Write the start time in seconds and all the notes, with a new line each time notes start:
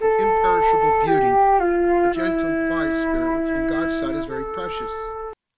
0.00 A4
1.07 G4
1.59 F4
2.14 E4
4.27 A4